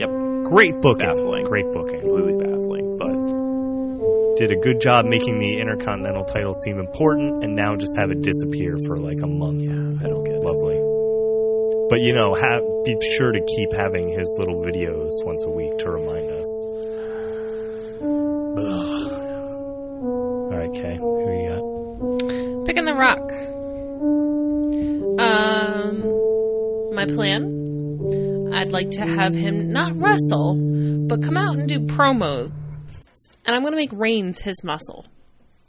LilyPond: \new Staff \with { instrumentName = "tuba" } { \time 4/4 \tempo 4 = 60 c'4 b4 g4 c'4 | a4 b4 cis'4 d'4 | d2 a2~ | a1~ |
a2 d'4 cis'4 | b4 ais4 b4 cis'4 | d'4 g4 a4 d4 | g4 e4 d2 | }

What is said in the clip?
Yep. Great booking. Baffling. Great booking. completely baffling, but Did a good job making the Intercontinental title seem important and now just have it disappear for like a month. yeah, I don't get it. Lovely. But you know, ha- be sure to keep having his little videos once a week to remind us. Ugh. All right, Kay, who you got? Picking the Rock. Um, my plan. I'd like to have him not wrestle, but come out and do promos, and I'm going to make Reigns his muscle.